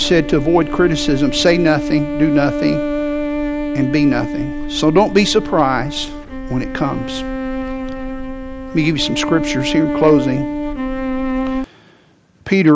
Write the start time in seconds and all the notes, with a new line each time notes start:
0.00 D4
6.28 C4
8.96 D4
10.75 C4